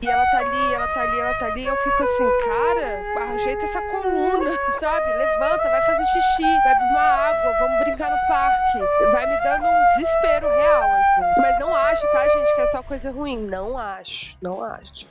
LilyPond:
\new Staff \with { instrumentName = "flute" } { \time 4/4 \tempo 4 = 150 fis''4 cis''4 dis''2 | cis''4 b'4 ais'4 gis'4~ | gis'2 fis'4 cis''4 | dis''2 e''4 fis''4 |
g''4 fis''4 e''2 | fis''2 d''4 e''8 f''16 g''16 | f''4 e''4 d''4 g''4 | f''4 e''4 d''2 | }